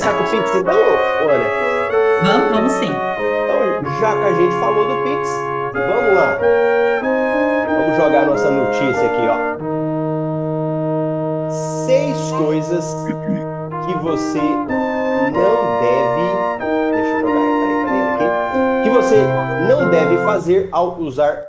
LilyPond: <<
  \new Staff \with { instrumentName = "trumpet" } { \time 4/4 \tempo 4 = 94 cis''4 dis''4 e''4 fis''4 | dis''2 cis''2~ | cis''4 f''4 g''4 gis''4 | g''4 f''2 g''4~ |
g''1~ | g''2. a''4 | ais''2 g''8 a''8 ais''4 | a''8 g''2~ g''8 f''4 | }
  \new Staff \with { instrumentName = "horn" } { \time 4/4 gis'8 ais'8 c''4 cis''2~ | cis''4 c''4 gis'2~ | gis'4 cis''2 c''4 | ais'4 c''4 ais'2~ |
ais'1~ | ais'2. c''4 | d''2 ais'2 | d''4 c''4. ais'8 a'4 | }
  \new Staff \with { instrumentName = "trombone" } { \time 4/4 e'4 fis'4 gis'4 a'4~ | a'8 fis'8 dis'8 gis'8 f'2~ | f'4 gis'4 ais'4 dis'4~ | dis'2 d'4 dis'4~ |
dis'1~ | dis'4. f'8 g'8 f'8 dis'4 | f'2 dis'4 f'4~ | f'2 e'4 c'4 | }
  \new Staff \with { instrumentName = "tuba" } { \time 4/4 cis'2~ cis'8 b8 a8 gis8 | fis4 gis4 cis2~ | cis4 cis'4 ais4 c'8 d'8 | dis'4 gis4 ais4 dis4~ |
dis1~ | dis2 dis'8 d'8 c'4 | ais2 dis'4 d'4 | c'8 ais8 c'4 c4 f4 | }
>>